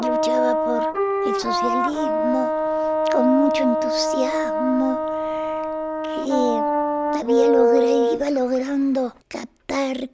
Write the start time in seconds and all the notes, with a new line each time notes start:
0.00 D#4
0.94 G4
1.44 F4
1.92 D#4
6.28 D4
7.24 A#3